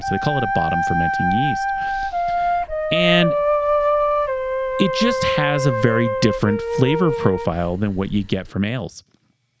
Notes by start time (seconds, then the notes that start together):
0.00 G5
2.11 F5
2.67 D#5
3.21 D5
4.26 C5
6.43 A#4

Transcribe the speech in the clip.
So they call it a bottom fermenting yeast. And it just has a very different flavor profile than what you get from ales